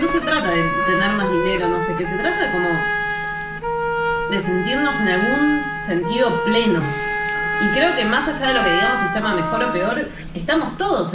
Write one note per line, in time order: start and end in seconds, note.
0.00 0.20 C#5
0.21 0.41 D#5
0.42 1.20 C#5
1.20 1.60 B4
1.60 2.00 A4
2.03 3.61 G#4
3.61 4.41 A#4
4.43 6.01 G#4
6.01 6.80 A#4
6.80 8.40 G#4
8.43 9.20 G4
9.20 10.00 D#4